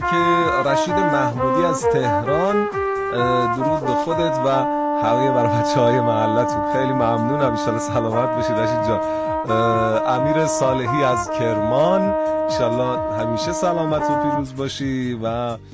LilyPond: \new Staff \with { instrumentName = "trombone" } { \time 4/4 \tempo 4 = 133 f'4. dis'8 d'4 c'4 | ais8 d'8 g'8 gis'8 g'4 f'4 | dis'8 d'8 dis'4 d'2~ | d'1~ |
d'2 dis'2~ | dis'4 f'4 dis'2 | f'4 dis'2.~ | dis'2. d'4 | }